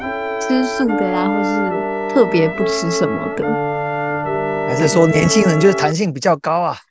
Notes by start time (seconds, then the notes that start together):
0.00 C#4 E4 A4 G5
0.86 D4 F5
1.67 G3 A#4 E5
2.55 A3 C#4 A4
3.39 D3 D4 F5
4.23 G3 A#4 E5
5.08 A3 C#4 A4
5.56 G4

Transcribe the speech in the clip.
吃素的啦，或是特别不吃什么的。还是说年轻人就是弹性比较高啊？